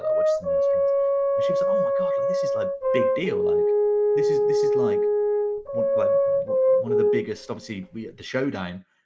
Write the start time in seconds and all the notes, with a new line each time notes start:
0.00 D#5
0.42 C#5
2.81 C5
3.23 G#4
5.65 C#5
6.46 C5
6.86 G#4